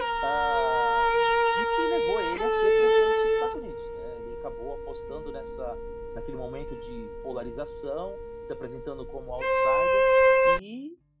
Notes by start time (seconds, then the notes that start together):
0.00 A#4
2.37 A4
3.53 A#4
9.41 C5